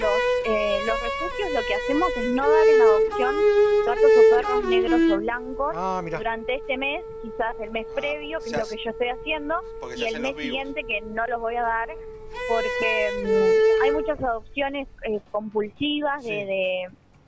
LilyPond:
\new Staff \with { instrumentName = "viola" } { \time 4/4 \tempo 4 = 136 b'4 cis''2 b'4~ | b'4. a'4. gis'4~ | gis'4 a'4 gis'8 fis'8 e'4 | a'1~ |
a'1~ | a'1~ | a'1 | b'2 a'2 | }